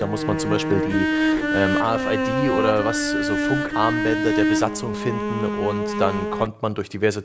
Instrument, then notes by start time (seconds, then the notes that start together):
cello
0.00 D#3
0.90 D#4
1.40 D4
1.85 C4
2.77 D4
3.70 D#4
4.61 G#3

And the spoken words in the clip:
Da muss man zum Beispiel die ähm, AFID oder was, so Funkarmbänder der Besatzung finden und dann kommt man durch diverse